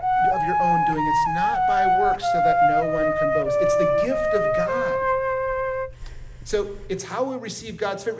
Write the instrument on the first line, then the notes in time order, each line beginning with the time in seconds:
flute
0.00 F#5
0.31 G#5
0.96 A#5
1.26 G#5
1.53 F#5
2.21 F5
2.81 D#5
3.44 D5
4.07 D#5
4.66 C5